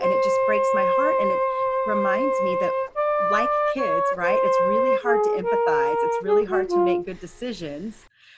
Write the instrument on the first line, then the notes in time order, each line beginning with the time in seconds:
saxophone
0.00 C5
2.94 D5
3.75 C#5
4.21 C5
5.01 G#4
5.41 A#4
6.23 G#4
6.45 F#4
6.65 F4